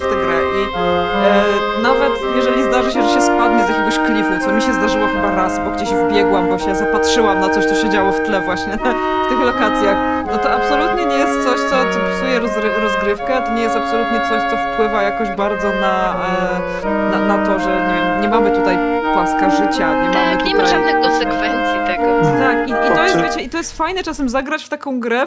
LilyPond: <<
  \new Staff \with { instrumentName = "flute" } { \time 4/4 \tempo 4 = 82 dis''4 f''4 c''4 dis''4 | f''4 g''2 f''4~ | f''4 g''2. | ais''4 gis''4 fis''4 f''8 dis''8~ |
dis''2 f''2~ | f''4 dis''4 cis''4 dis''4 | f''2 g''4 gis''4 | g''4 f''2 dis''4 | }
  \new Staff \with { instrumentName = "oboe" } { \time 4/4 c''1 | ais'2 c''2 | ais'1 | dis''2 c''4 cis''4~ |
cis''4 c''4 cis''2~ | cis''4 c''4 cis''8 b'8 ais'4 | c''4 ais'2 c''4 | g'4 c''4 ais'8 gis'8 g'4 | }
  \new Staff \with { instrumentName = "clarinet" } { \time 4/4 g'4 gis'2 g'4 | f'4 dis'2. | d'4 dis'2. | fis'4 dis'4 gis'2 |
ais'4 gis'2.~ | gis'2. dis'4~ | dis'4 d'4 dis'2~ | dis'2 d'4 ais4 | }
  \new Staff \with { instrumentName = "bassoon" } { \time 4/4 c'4 f8 g8 gis8 ais8 c'4 | d'4 dis'4 c'4 gis4 | ais4 dis2. | dis'4 c'4 gis4 cis'4 |
fis4 gis4 cis2~ | cis4 gis4 f4 g4 | gis4 ais4 dis'8 d'8 c'4 | ais4 gis4 ais4 dis4 | }
>>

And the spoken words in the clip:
w tę grę i E, nawet jeżeli zdarzy się, że się spadnie z jakiegoś klifu, co mi się zdarzyło chyba raz, bo gdzieś wbiegłam, bo się zapatrzyłam na coś, co się działo w tle właśnie na, w tych lokacjach, to to absolutnie nie jest coś, co, co psuje rozgrywkę, to nie jest absolutnie coś, co wpływa jakoś bardzo na, e, na, na to, że nie wiem, nie mamy tutaj paska życia, nie tak, mamy tutaj... nie ma żadnych konsekwencji tego. Mhm. Tak, i, i to jest, wiecie, i to jest fajne czasem zagrać w taką grę,